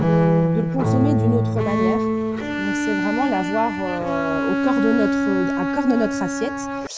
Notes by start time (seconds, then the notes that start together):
0.00 E3
0.82 A2
1.58 A3
2.40 D4
4.02 C#4